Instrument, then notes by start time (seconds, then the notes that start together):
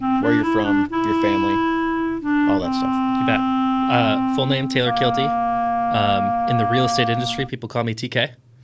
clarinet
0.01 C4
0.22 D4
0.43 E4
0.64 D4
0.89 E4
2.21 D4
2.60 C4
4.83 A#3